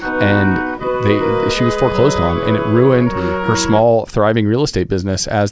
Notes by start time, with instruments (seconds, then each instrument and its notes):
0.00 bassoon B2, clarinet D#4, oboe F#4, flute B4
0.78 bassoon B3, clarinet F#4, oboe B4, flute D#5
1.19 bassoon A#3
1.54 bassoon G#3, clarinet G#4
1.92 bassoon F#3
2.28 bassoon E3, flute C#5
3.04 bassoon F#3, clarinet F#4, oboe A#4
3.42 clarinet E4